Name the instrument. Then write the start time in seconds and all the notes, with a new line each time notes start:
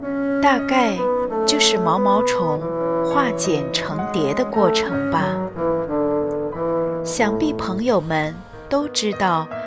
bassoon
0.00 C#4
0.95 B3
1.29 A3
1.93 B3
2.58 E3
3.90 G#3
4.53 A3
4.85 C#4
5.17 F#3
5.55 E3
5.86 D3
6.53 E3
7.16 A2